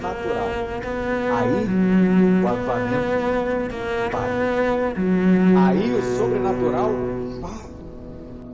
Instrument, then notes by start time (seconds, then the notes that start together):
cello
0.00 A#3
0.83 B3
1.67 F#3
2.48 B3
3.70 A#3
4.12 B3
4.96 F#3
5.78 B2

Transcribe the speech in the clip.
natural. Aí o avivamento para. Aí o sobrenatural para.